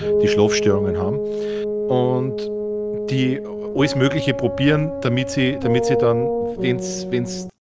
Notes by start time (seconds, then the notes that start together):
0.00 G#3
3.77 C#4
5.63 A#3
6.57 F#3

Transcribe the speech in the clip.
die Schlafstörungen haben und die alles Mögliche probieren, damit sie, damit sie dann, wenn es